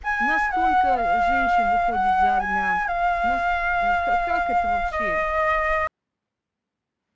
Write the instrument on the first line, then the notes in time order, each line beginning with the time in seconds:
flute
0.03 G#5
0.50 F#5
0.96 F5
1.91 F#5
2.39 G#5
2.87 F5
4.91 D#5